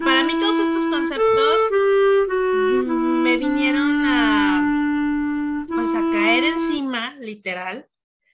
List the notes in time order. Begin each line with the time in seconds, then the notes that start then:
0.00 E4
1.15 A4
1.70 G4
2.26 F#4
2.85 E4
3.39 D4
5.68 E4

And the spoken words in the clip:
Para mí todos estos conceptos mm, me vinieron a, pues a caer encima, literal,